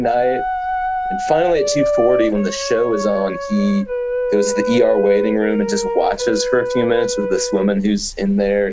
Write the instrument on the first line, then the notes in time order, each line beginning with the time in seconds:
flute
0.00 F#5
1.54 D5
2.33 C#5
3.86 B4
5.39 A#4
6.17 B4